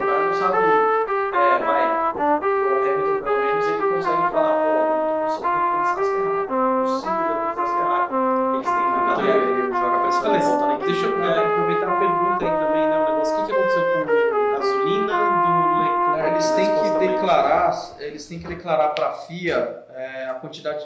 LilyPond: \new Staff \with { instrumentName = "trombone" } { \time 4/4 \tempo 4 = 111 g'4 a'4 g'8 f'8 e'4 | d'8 g'4. gis'4 g'8 f'8 | dis'2 f'4 g'4 | c'4 e'4 f'4 c'4 |
f'4 g'4 f'4 d'4 | g'4 gis'4 f'4 dis'4~ | dis'4 c''4 ais'8 gis'8 g'4 | f'2 dis'2 | }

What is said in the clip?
O cara não sabe, é, vai, igual o Hamilton pelo menos, ele consegue falar, pô, não tô conseguindo alcançar as Ferrari. É impossível de alcançar as Ferrari. Eles têm muita Então, regra. ele joga a pressão Olha, de volta na equipe. deixa eu É. aproveitar a pergunta aí também, né? O negócio, o que, que aconteceu com gasolina do Leclerc? Eles né, têm que declarar, eles têm que declarar para a FIA é, a quantidade